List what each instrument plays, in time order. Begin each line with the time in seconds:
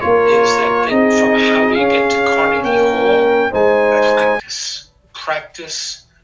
0.00 tuba A#3, trombone F4, horn A#4, trumpet C#5
0.87 tuba C4, trombone D#4, horn G#4, trumpet D#5
1.74 trombone C#4, tuba C#4, trumpet F5
2.63 tuba A#3, horn A#4, trumpet G5
3.50 tuba G#3, trombone D#4, horn C5, trumpet G#5